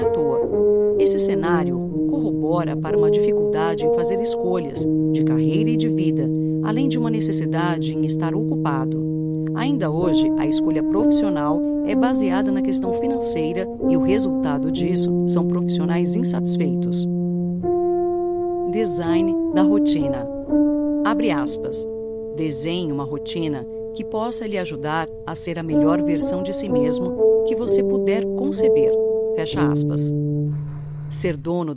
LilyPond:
\new Staff \with { instrumentName = "tuba" } { \time 4/4 \tempo 4 = 63 ais8 gis8 g8 f8 dis4 gis4 | ais4 dis2.~ | dis2~ dis8 dis'4 d'8~ | d'8 c'4 ais4 c'4 f8~ |
f2~ f8 f'4. | e'8 d'8 cis'8 d'4 a4.~ | a2. d'8 cis'8 | b8 a8 g4 a4 d4 | }